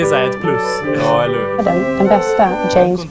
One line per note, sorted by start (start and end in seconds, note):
0.00 0.41 G3
0.00 0.39 G4
0.00 0.42 B4
0.00 1.65 D5
0.41 0.81 F#3
0.41 0.62 A4
0.41 0.83 A4
0.62 0.82 B4
0.81 1.22 D3
0.81 1.00 G4
0.81 1.24 C5
1.00 1.20 F#4
1.24 1.64 G3
1.24 2.05 G4
1.24 1.65 B4
1.64 2.05 C4
1.64 2.46 C5
1.64 2.05 E5
2.05 2.25 B3
2.05 2.47 A4
2.05 2.46 F#5
2.25 2.45 A3
2.46 2.87 B3
2.46 2.87 D4
2.46 2.87 B4
2.46 2.87 G5